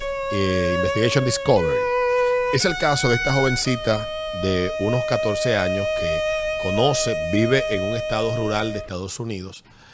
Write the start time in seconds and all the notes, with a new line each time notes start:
0.00 C#5
1.56 B4
2.59 F#5
3.64 D#5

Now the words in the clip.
eh, Investigation Discovery. Es el caso de esta jovencita de unos 14 años que conoce, vive en un estado rural de Estados Unidos.